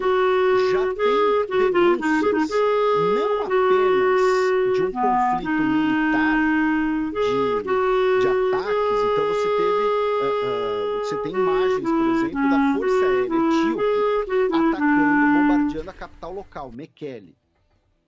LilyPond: \new Staff \with { instrumentName = "clarinet" } { \time 4/4 \tempo 4 = 122 fis'2 gis'4 fis'8 f'8 | dis'8 gis'16 dis'16 gis'2 fis'4~ | fis'2 b4 dis'4~ | dis'2~ dis'8 gis'4 fis'8~ |
fis'4. gis'2~ gis'8~ | gis'2. fis'4 | e'4 cis'4 fis'4 e'4 | gis'4 fis'8 e'8 d'2 | }